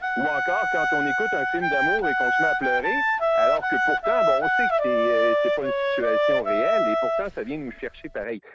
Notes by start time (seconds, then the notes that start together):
0.00 F#5
1.60 G5
2.01 F#5
2.61 G5
2.82 A5
3.19 E5
3.60 F#5
4.02 E5
4.41 F#5
4.70 E5
4.79 D5
5.61 C#5
6.01 D5
6.44 E5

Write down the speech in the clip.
Ou encore quand on écoute un film d'amour et qu'on se met à pleurer, alors que pourtant, bon, on sait que c'est euh, c'est pas une situation réelle et pourtant ça vient nous chercher pareil.